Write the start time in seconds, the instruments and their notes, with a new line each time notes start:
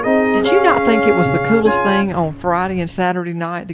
0.00 tuba C4, trombone D#4, horn G#4, trumpet D#5
0.43 tuba C#4, trombone C#4, trumpet F5
1.24 tuba C#3
1.64 tuba C#4, trombone F4, trumpet G#5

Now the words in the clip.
Did you not think it was the coolest thing on Friday and Saturday night to